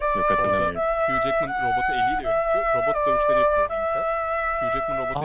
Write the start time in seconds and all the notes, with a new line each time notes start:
0.00 D5
0.74 E5
1.46 F#5
2.23 E5
2.93 D5
3.68 E5